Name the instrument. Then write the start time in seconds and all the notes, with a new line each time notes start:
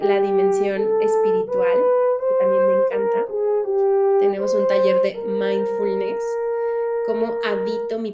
horn
0.00 G4
0.75 A4
1.47 B4
2.19 C5
2.90 A#4
3.29 G#4
3.64 G4
4.38 C5
5.14 A#4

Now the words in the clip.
la dimensión espiritual, que también me encanta. Tenemos un taller de mindfulness, cómo habito mi